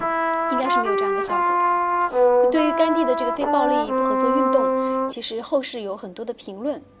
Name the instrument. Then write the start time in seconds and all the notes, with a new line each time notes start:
trombone
0.00 E4
0.64 F4
0.85 G4
1.28 F4
2.11 B3
2.53 E4
3.44 D4
3.87 C4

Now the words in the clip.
应该是没有这样的效果的。对于甘地的这个非暴力不合作运动，其实后世有很多的评论。